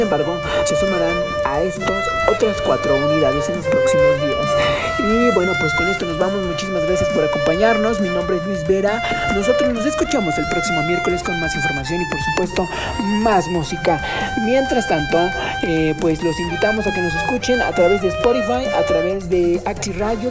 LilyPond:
\new Staff \with { instrumentName = "violin" } { \time 4/4 \tempo 4 = 100 d''2. e''4 | d''2 c''4 d''4 | e''4 f''4 d''2~ | d''2~ d''8. f''4 d''16~ |
d''16 dis''8 f''2 g''4 a''16~ | a''8. ais''2 g''4~ g''16~ | g''2. ais''8 g''8 | gis''4 g''8 f''8 dis''4 d''4 | }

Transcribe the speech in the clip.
embargo se sumarán a estos otras cuatro unidades en los próximos días. Y bueno pues con esto nos vamos. Muchísimas gracias por acompañarnos. Mi nombre es Luis Vera. Nosotros nos escuchamos el próximo miércoles con más información y por supuesto más música. Mientras tanto eh, pues los invitamos a que nos escuchen a través de Spotify a través de Acti Radio